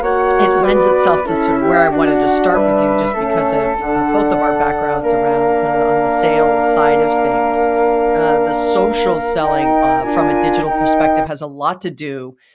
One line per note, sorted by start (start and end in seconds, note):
0.00 0.62 A#3
0.00 1.24 F#4
0.00 0.64 C#5
0.00 0.62 F#5
0.62 1.24 B3
0.62 1.26 B4
0.62 1.24 D5
1.24 1.86 C#4
1.24 1.87 E4
1.24 1.57 A4
1.24 1.90 E5
1.60 1.91 G4
1.89 2.52 D4
1.89 3.14 D4
1.89 2.54 F#4
1.89 2.51 F#5
2.51 3.15 G3
2.51 3.14 B4
2.51 3.76 E5
3.14 3.77 A3
3.14 3.77 C#4
3.14 5.01 A4
3.77 5.02 D3
3.77 9.38 D4
3.77 5.01 F#5
5.01 9.39 A#3
5.01 11.27 A#4
5.01 9.39 F5
9.38 10.00 D#4
9.38 10.02 D#4
9.38 10.01 G5
10.01 10.66 D4
10.01 10.63 F4
10.01 10.64 G#5
10.63 11.26 D#4
10.63 11.27 D#4
10.63 11.27 G5